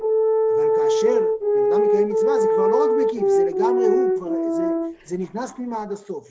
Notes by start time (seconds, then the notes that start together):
0.00 A4
1.41 G#4
2.10 A4
3.16 G4
3.51 F#4
4.24 E4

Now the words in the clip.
אבל כאשר בן אדם מקיים מצווה, זה כבר לא רק מקיף, זה לגמרי הוא, כבר, זה, זה נכנס פנימה עד הסוף.